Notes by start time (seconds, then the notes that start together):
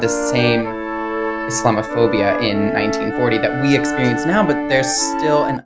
0.00 A#3 D4 F4 D5
0.36 G4
0.61 A3 E4 A4 C#5
1.85 B3 D4 D5
2.17 G#4
2.46 A3 C#4 A4 E5
3.08 D4 F#5
3.73 D3
4.33 D4
4.68 G5
4.95 C#4 E4 A5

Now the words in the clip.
the same Islamophobia in 1940 that we experience now, but there's still an